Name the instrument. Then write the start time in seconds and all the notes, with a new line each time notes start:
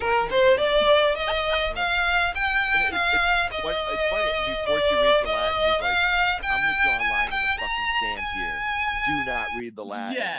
violin
0.00 A#4
0.30 C5
0.57 D5
1.15 D#5
1.75 F5
2.34 G5
2.91 F5
3.51 D#5
4.66 D5
5.25 D#5
5.81 F5
6.42 G5
6.99 G#5
7.31 G5
7.58 A#5
8.16 G#5